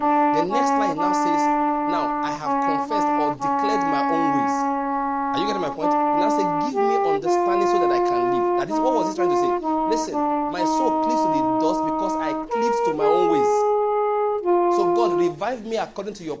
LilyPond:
\new Staff \with { instrumentName = "saxophone" } { \time 4/4 \tempo 4 = 125 d'4 cis'4 d'2~ | d'4 cis'4 d'4 cis'4~ | cis'1 | d'2 g'4 f'4~ |
f'2 dis'4 f'4 | dis'4 d'4 dis'2~ | dis'2 ais'4 gis'4~ | gis'2 f'2 | }